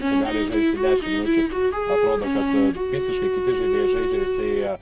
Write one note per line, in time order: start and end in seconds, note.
0.00 0.25 C#4
0.25 0.50 D#4
0.52 0.76 E4
0.76 1.00 F#4
1.01 1.25 D#4
1.25 1.50 E4
1.51 1.72 F#4
1.72 2.21 G#4
2.23 2.72 C#4
2.75 4.67 F#4